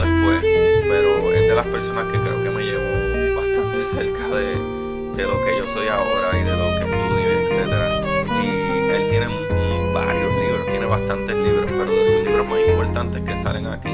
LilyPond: \new Staff \with { instrumentName = "violin" } { \time 4/4 \tempo 4 = 149 e'4 a'4 gis'4 a'4 | g'1~ | g'1~ | g'4 c''4 cis''2 |
dis''4 ais'2 dis''4 | cis''8 b'8 ais'2 b'4~ | b'1 | gis'4 fis'8 a'4 gis'8 a'4 | }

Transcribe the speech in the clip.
después, pero es de las personas que creo que me llevó bastante cerca de, de lo que yo soy ahora y de lo que estudio y etcétera. Y él tiene varios libros, tiene bastantes libros, pero de sus libros más importantes que salen aquí.